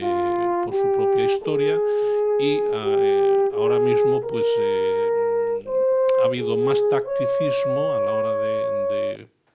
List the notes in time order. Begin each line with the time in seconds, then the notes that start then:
0.01 F4
0.69 G4
1.41 G#4
2.82 G4
3.51 G#4
4.22 A#4
5.65 C5
6.37 G#4
7.04 C#5